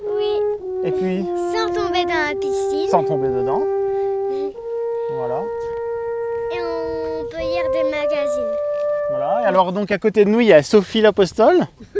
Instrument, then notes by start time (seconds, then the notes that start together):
horn
0.00 G#4
0.60 F#4
1.14 F4
2.26 G4
4.54 A#4
7.38 C5
7.93 D5